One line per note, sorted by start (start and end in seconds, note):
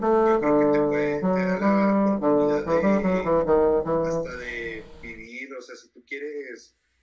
0.00 0.40 A3
0.40 1.21 D3
1.21 1.59 F#3
1.59 2.20 G3
2.20 2.60 D3
2.65 2.81 E3
2.81 3.01 G3
3.02 3.23 F#3
3.23 3.44 E3
3.46 3.84 D#3
3.84 4.24 E3